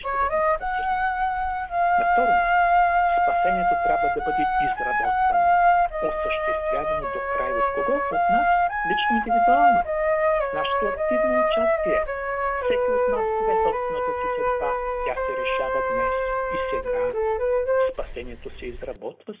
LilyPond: \new Staff \with { instrumentName = "flute" } { \time 4/4 \tempo 4 = 107 cis''8 dis''8 fis''2 f''4~ | f''2.~ f''8 fis''8~ | fis''8 gis''8 fis''8 f''4 dis''4.~ | dis''8 cis''2 f''4 gis''8~ |
gis''8 f''4 dis''4 cis''4 dis''8~ | dis''8 e''8 dis''8 cis''4 b'4 a'8~ | a'8 b'2~ b'8 c''4~ | c''2 b'8 a'8 b'8 c''8 | }